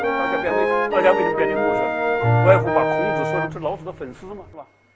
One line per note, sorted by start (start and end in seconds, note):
0.00 0.43 A#3
0.00 0.45 C#4
0.00 0.46 A#4
0.00 0.45 G5
0.45 1.35 G#3
0.45 0.68 D#4
0.45 0.90 C5
0.45 0.88 G#5
0.69 0.90 F4
0.90 1.32 D4
0.90 3.53 A#4
0.90 1.34 A#5
1.32 1.54 G3
1.32 2.19 D#4
1.32 1.55 D#5
1.54 1.76 G#3
1.54 2.64 F5
1.76 2.20 A#3
2.22 2.61 A#2
2.22 2.64 D4
2.61 3.48 D#3
2.61 3.51 D#4
2.61 3.52 G5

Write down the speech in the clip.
道家编为道家为什么编这个故事？不外乎把孔子说成是老子的粉丝嘛，是吧？